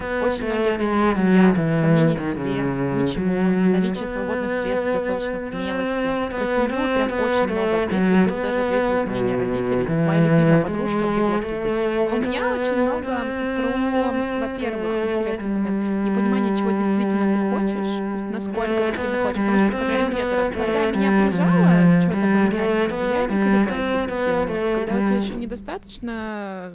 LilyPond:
\new Staff \with { instrumentName = "cello" } { \time 4/4 \tempo 4 = 76 b8 a8 gis8 fis8 e8. dis16 cis4 | fis4 b2 c'4 | b8 c'8 b8 a8 fis8 b4 b,8~ | b,8 e4 gis4 a4 b8~ |
b8 c'2 a4 g8~ | g2.~ g8 a8 | b8 g8 c'8 b8 a8 g8 f4 | g8 a8 b8 g8 c'8 b8 a8 g8 | }